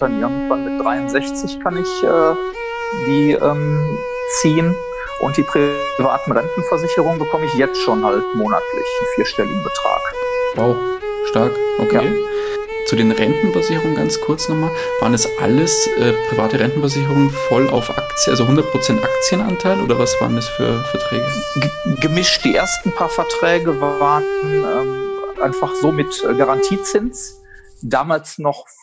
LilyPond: \new Staff \with { instrumentName = "violin" } { \time 4/4 \tempo 4 = 71 cis'2 fis'4 ais'4 | b'2 cis''4. b'8~ | b'8 ais'8 fis'4 b'4 cis''4 | b'8 fis'8 gis'2 a'4~ |
a'4 b'4 a'2 | ais'8 c''8 d''4 c''4 ais'8 c''8 | d''2 dis''8 f''8 ais'4 | g'2 fis'4 g'4 | }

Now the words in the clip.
dann irgendwann mit 63 kann ich äh, die ähm, ziehen und die privaten Rentenversicherungen bekomme ich jetzt schon halt monatlich einen vierstelligen Betrag. Wow, stark, okay. Ja. Zu den Rentenversicherungen ganz kurz nochmal. Waren es alles äh, private Rentenversicherungen voll auf Aktien, also 100% Aktienanteil oder was waren das für Verträge? G gemischt. Die ersten paar Verträge waren ähm, einfach so mit äh, Garantiezins. Damals noch